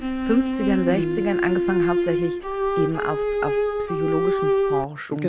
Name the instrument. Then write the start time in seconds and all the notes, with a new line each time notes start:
viola
0.00 C4
0.95 F4
2.42 G4
2.94 G#4
3.87 G4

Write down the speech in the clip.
50ern, Mhm. 60ern angefangen, hauptsächlich eben auf, auf psychologischen Forschungen